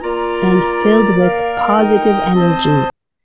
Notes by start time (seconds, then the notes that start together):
0.00 A#3 F4 D5 A#5
1.18 A#4 F5
1.75 D#4 D#5 G5
2.33 C4 C5 A5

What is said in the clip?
and filled with positive energy